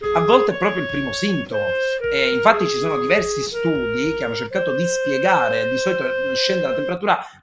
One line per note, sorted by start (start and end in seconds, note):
0.01 0.50 G#4
0.50 1.50 C#5
1.50 2.00 C5
2.00 2.49 A#4
2.49 3.49 G#4
3.51 4.50 A#4
4.50 6.97 C5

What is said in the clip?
A volte è proprio il primo sintomo. E infatti ci sono diversi studi che hanno cercato di spiegare, di solito scende la temperatura